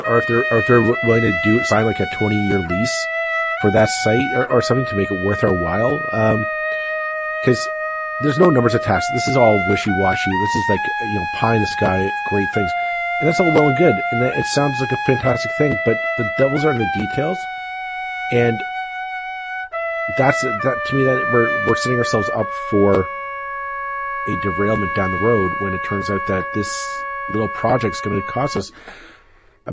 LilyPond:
\new Staff \with { instrumentName = "trumpet" } { \time 4/4 \tempo 4 = 67 dis''4 e''4 fis''4 e''4 | fis''4 dis''2.~ | dis''2 f''4 fis''8 ais''8 | gis''2 f''2 |
gis''4 e''4. fis''16 g''16 fis''4~ | fis''2 e''4 d''4~ | d''4 cis''2.~ | cis''1 | }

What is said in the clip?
or, if they're or if they're willing to do sign like a twenty year lease for that site or, or something to make it worth our while? Because um, there's no numbers attached. This is all wishy washy. This is like you know pie in the sky, great things, and that's all well and good, and it sounds like a fantastic thing. But the devils are in the details, and that's that to me that we're we're setting ourselves up for a derailment down the road when it turns out that this little project is going to cost us a